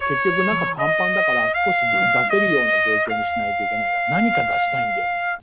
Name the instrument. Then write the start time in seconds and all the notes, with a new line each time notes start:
trumpet
0.00 C#5
0.78 D#5
1.53 F5
2.29 D#5
3.09 F5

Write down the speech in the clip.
結局なんかパンパンだから少しうん出せるような状況にしないといけないから、何か出したいんだよね。